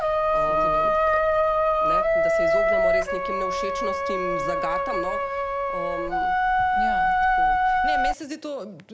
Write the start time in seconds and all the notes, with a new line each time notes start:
0.00 D#5
2.02 E5
3.06 C#5
6.09 F#5